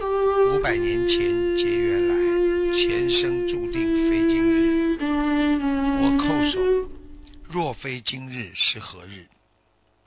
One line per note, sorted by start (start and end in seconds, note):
0.00 0.62 G4
0.67 3.73 F4
3.73 4.97 E4
5.00 5.60 D4
5.60 6.21 C#4
6.21 6.52 D4
6.53 6.84 F#4